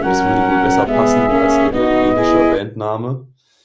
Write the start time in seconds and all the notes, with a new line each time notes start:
0.00 F#3 C#4 A#4 F#5
0.86 G#3 B3 G#4 E5
1.29 A#3 C#4
1.71 B3 D#4 F#4 D#5
2.13 E4 G#4